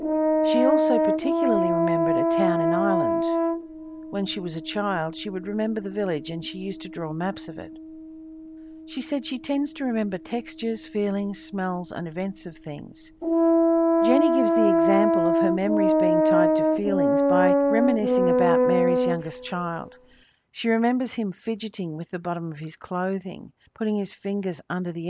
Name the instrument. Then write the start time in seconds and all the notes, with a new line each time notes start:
horn
0.00 D#4
1.20 E4
3.59 D#4
13.22 E4
15.62 D#4
16.84 C#4
18.01 B3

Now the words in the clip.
She also particularly remembered a town in Ireland. When she was a child, she would remember the village and she used to draw maps of it. She said she tends to remember textures, feelings, smells, and events of things. Jenny gives the example of her memories being tied to feelings by reminiscing about Mary's youngest child. She remembers him fidgeting with the bottom of his clothing, putting his fingers under the